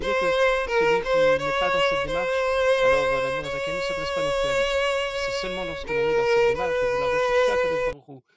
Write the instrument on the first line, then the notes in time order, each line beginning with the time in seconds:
violin
0.02 C5
0.67 A#4
1.04 C5
1.39 C#5
2.07 C5
3.43 C#5
5.87 A#4
6.54 B4